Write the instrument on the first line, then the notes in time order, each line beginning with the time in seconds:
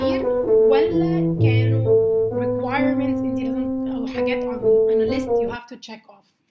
tuba
0.00 C4
0.23 B3
0.46 A3
0.90 E3
1.38 A2
1.85 A3
2.30 B3
2.76 C4
4.14 B3
4.62 A3
5.08 C4
5.27 A#3